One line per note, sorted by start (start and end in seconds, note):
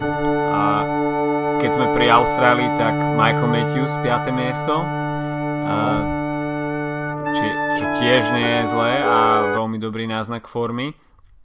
0.00 7.18 D3
0.00 7.79 D4
0.00 8.99 A4
0.00 7.19 F#5
7.19 9.58 D4
7.19 7.80 A5
7.80 8.40 E4
7.80 8.40 G#5
8.40 9.00 F#4
8.40 9.58 F#5
9.00 9.58 G#4
9.00 9.58 B4